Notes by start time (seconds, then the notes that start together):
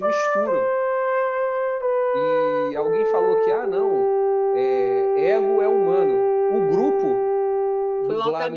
0.01 D5
0.47 C5
1.81 B4
2.74 A4
3.62 G4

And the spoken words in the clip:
misturam. E alguém falou que, ah, não, é, ego é humano. O grupo. Foi o